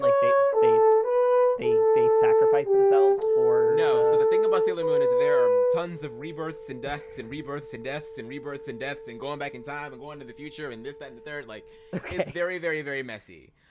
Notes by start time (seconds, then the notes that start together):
0.00 C#5
0.53 A4
1.04 B4
1.61 A4
2.65 G4
3.19 A4
4.79 B4
5.84 A4